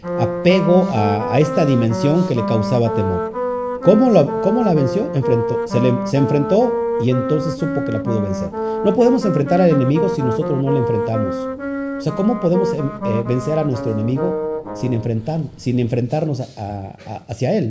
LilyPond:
\new Staff \with { instrumentName = "bassoon" } { \time 4/4 \tempo 4 = 127 f4 g4 a8 b8 c'4 | fis4 g4 a4 b4 | c'4 a4 f4 ais4 | g4 a4 ais4 c'4 |
cis'4 g4 a4 ais8 c'8 | cis'8 c'8 ais8 a8 f8 ais4 c'8~ | c'8 cis'4 gis4 ais8 gis8 g8 | gis4 cis4 dis4 gis,4 | }